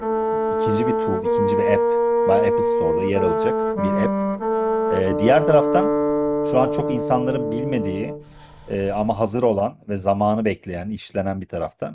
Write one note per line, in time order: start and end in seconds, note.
0.00 1.23 A3
1.23 3.12 A#3
3.13 3.75 A3
3.75 4.38 G3
4.39 5.02 A3
5.03 8.18 D3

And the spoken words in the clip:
İkinci bir tool, ikinci bir app. Apple Store'da yer alacak bir app. Ee, diğer taraftan şu an çok insanların bilmediği e, ama hazır olan ve zamanı bekleyen, işlenen bir taraftan.